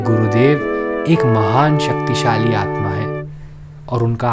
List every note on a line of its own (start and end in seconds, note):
0.00 0.54 B3
0.00 0.55 D4
0.00 0.55 F#4
0.00 1.12 D5
0.57 1.11 G#3
0.57 1.09 B3
0.57 1.10 E4
1.09 1.63 A3
1.09 1.63 E4
1.09 3.26 A4
1.09 1.67 C#5
1.63 3.25 D3
1.63 3.27 F#4
1.63 3.29 D5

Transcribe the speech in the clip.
गुरुदेव एक महान शक्तिशाली आत्मा है और उनका